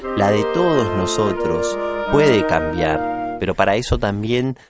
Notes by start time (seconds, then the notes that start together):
0.00 C4 G4 C5 D#5
0.34 A#3
0.71 A3 F4
1.35 A#3 A#4 D5
1.70 G#3
2.04 G3 D#4 D#5
2.37 D#3
2.74 A#2 F5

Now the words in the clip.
la de todos nosotros, puede cambiar. Pero para eso también